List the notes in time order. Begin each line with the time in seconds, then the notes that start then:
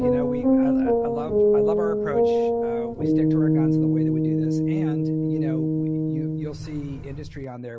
0.00 B3
0.42 C4
0.85 A#3
1.28 G#3
2.12 A#3
2.99 D#3